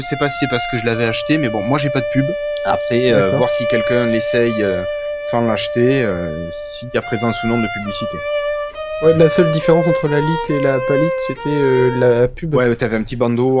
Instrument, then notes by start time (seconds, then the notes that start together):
violin
0.00 F5
0.92 D5
7.01 F5
7.85 D5
8.74 D#5
9.18 D5
9.61 C5
10.06 A#4
10.48 C5
11.36 A#4